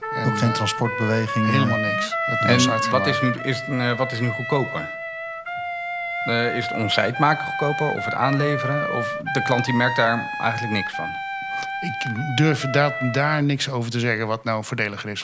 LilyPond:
\new Staff \with { instrumentName = "trumpet" } { \time 4/4 \tempo 4 = 143 a'2 b'4 cis''4 | dis''4 e''4 cis''4 d''4 | e''1~ | e''4 f''2.~ |
f''4 g''2 f''8 dis''8 | d''2 g''4 ais''4 | gis''2 g''2~ | g''4 fis''4 e''2 | }